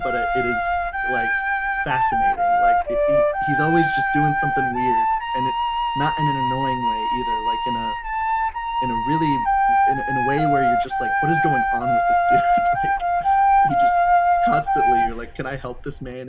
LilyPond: \new Staff \with { instrumentName = "flute" } { \time 4/4 \tempo 4 = 127 f''2 g''2 | a''8 g''8 f''4 d''4 g''4~ | g''2 a''4 ais''4~ | ais''1~ |
ais''4 a''4 ais''2 | g''4 gis''4 f''4 g''4~ | g''4 f''2 g''8 f''8 | g''4 f''2 g''4 | }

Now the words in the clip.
but it, it is like fascinating. Like it, he, he's always just doing something weird, and not in an annoying way either. Like in a in a really in, in a way where you're just like, what is going on with this dude? like he just constantly you're like, can I help this man